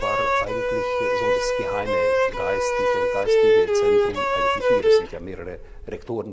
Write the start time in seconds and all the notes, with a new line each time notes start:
0.00 C#5
0.46 B4
1.85 C5
2.33 B4
3.25 A4
3.67 G#4
4.14 C#5
4.60 B4
4.82 A4